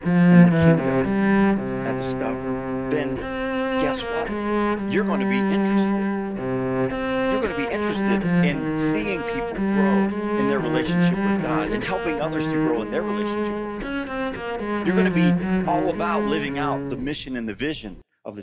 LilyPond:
\new Staff \with { instrumentName = "cello" } { \time 4/4 \tempo 4 = 113 f4 e8 c8 g4 c4~ | c2 c'4. ais8 | gis4 g2. | c4 c'4 ais8 gis8 g8 f8 |
dis4 ais4 g4 gis4 | dis8 f8 g8 dis8 gis16 ais8. dis4 | gis2 cis'8 c'8 ais8 gis8 | fis8 f8 fis8 dis8 gis4 cis4 | }